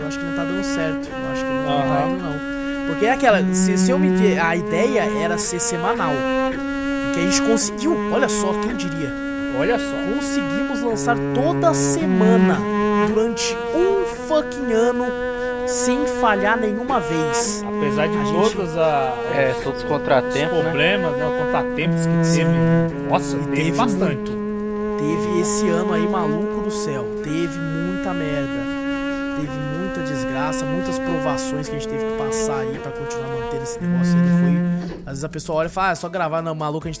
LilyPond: \new Staff \with { instrumentName = "cello" } { \time 4/4 \tempo 4 = 55 cis'4 c'4 cis'4 fis4 | gis4 ais8 c'8 cis'4 gis4 | cis'2 cis4 fis8 gis8 | ais4 b2~ b8 ais8 |
gis4 ais4 b2 | e4 cis4 gis2~ | gis4 cis'2 c'4~ | c'4 a4 ais4 f4 | }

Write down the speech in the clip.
Eu acho que não tá dando certo. Eu acho que não, não tá indo, não. Porque é aquela. Se, se eu me. A ideia era ser semanal. E que a gente conseguiu. Olha só, quem diria? Olha só. Conseguimos lançar toda semana durante um fucking ano sem falhar nenhuma vez. Apesar de a todas gente... a, os, é, todos os contratempos, os né? problemas, né? Os contratempos que teve. Sim. Nossa, e teve, teve bastante. Muito. Teve, teve esse ano aí maluco do céu. Teve muita merda. Teve muita desgraça, muitas provações que a gente teve que passar aí para continuar mantendo esse negócio aí. Não foi. Às vezes a pessoa olha e fala, ah, é só gravar, não, maluco, a gente